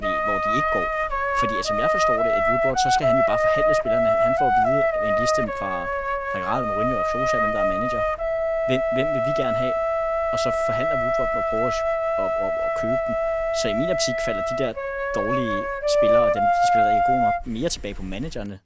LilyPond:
\new Staff \with { instrumentName = "flute" } { \time 4/4 \tempo 4 = 110 dis''2 cis''4 dis''4 | e''4 fis''8 e''8 dis''4 e''4 | fis''8 e''8 dis''4 cis''2 | dis''2. e''4~ |
e''1~ | e''1~ | e''2. cis''4~ | cis''4 d''4 f''2 | }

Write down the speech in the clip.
de, hvor de ikke går. Fordi at, som jeg forstår det, et Woodward, så skal han jo bare forhandle spillerne. Han får at vide en liste fra, fra Mourinho og Solskjaer, hvem der er manager. Hvem, hvem vil vi gerne have? Og så forhandler Woodward og prøver at, at, at, at købe dem. Så i min optik falder de der dårlige spillere, og dem, de spiller der ikke er gode nok, mere tilbage på managerne.